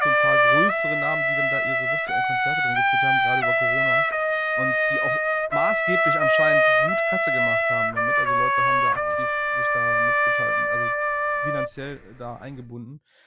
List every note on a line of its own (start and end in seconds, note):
0.00 0.69 D5
0.69 2.07 E5
2.07 2.75 F#5
2.75 3.42 G5
3.42 4.11 E5
4.11 5.49 D#5
5.51 6.19 E5
6.19 6.88 D#5
6.88 7.91 E5
7.96 8.25 D5
8.25 8.94 C#5
8.95 11.71 D5